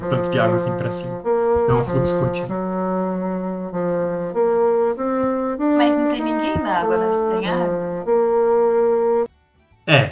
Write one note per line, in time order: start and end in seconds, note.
0.00 1.23 F3
1.23 1.85 A#3
1.86 2.47 F3
2.48 3.72 F#3
3.72 4.33 F3
4.33 4.95 A#3
4.96 5.58 C4
5.58 6.17 D4
6.17 6.79 D#4
6.80 7.42 A3
7.44 8.05 F3
8.05 9.26 A#3